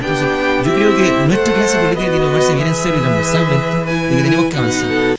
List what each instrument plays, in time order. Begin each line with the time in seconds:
0.00 cello B3, viola D4, violin G4 G5
0.64 cello C4, viola E4, violin E5
1.28 cello A3, viola A4, violin C5 F#5
1.93 cello B3, viola F#4, violin B4 D#5
2.58 cello E3, viola G#4, violin E5
3.86 viola E4, violin G#5
4.52 cello B2, viola D#4, violin F#5
4.88 violin A4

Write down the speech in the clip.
Entonces, yo creo que nuestra clase política tiene que tomarse bien en serio y transversalmente de que tenemos que avanzar.